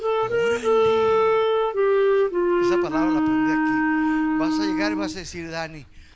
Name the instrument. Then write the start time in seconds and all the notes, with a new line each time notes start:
clarinet
0.00 A4
0.29 A#4
0.62 A4
1.73 G4
2.30 F4
2.87 D#4